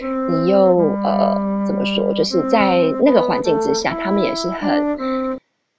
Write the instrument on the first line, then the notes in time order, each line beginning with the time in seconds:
bassoon
0.00 C4
0.76 G3
2.29 C4
3.04 B3
3.43 A3
3.87 E4
4.60 D4
4.98 C4